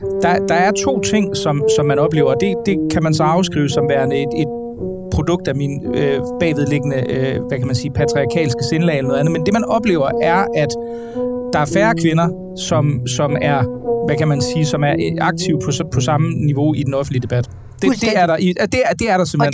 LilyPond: \new Staff \with { instrumentName = "tuba" } { \time 4/4 \tempo 4 = 113 g2. a4 | ais4 dis4 f4 ais4~ | ais4 fis2 b4~ | b2. ais4~ |
ais4 b2 ais4~ | ais4 b4 e4 fis4 | b,4 b4 ais4 b4 | e4 fis4 b,2 | }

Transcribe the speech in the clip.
der, der er to ting, som, som man oplever, og det, det kan man så afskrive som værende et, et produkt af min øh, bagvedliggende, øh, hvad kan man sige, patriarkalske sindlag eller noget andet. Men det, man oplever, er, at der er færre kvinder, som, som er, hvad kan man sige, som er øh, aktive på, på samme niveau i den offentlige debat. Det, det, er der, det, er, det er der Og simpelthen.